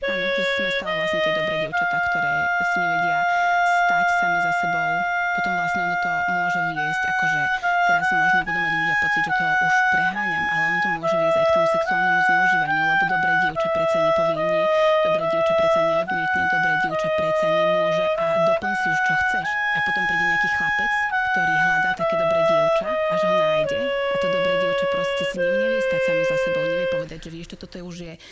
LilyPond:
\new Staff \with { instrumentName = "clarinet" } { \time 4/4 \tempo 4 = 71 cis''4 dis''4 f''2~ | f''1 | fis''4 f''8 fis''8 gis''4 fis''4 | gis''4 e''4 fis''4 g''8 fis''8 |
e''4 dis''4 e''4 fis''4 | dis''4. e''8 fis''4 gis''4~ | gis''4 fis''4 e''4 dis''4 | cis''2 c''2 | }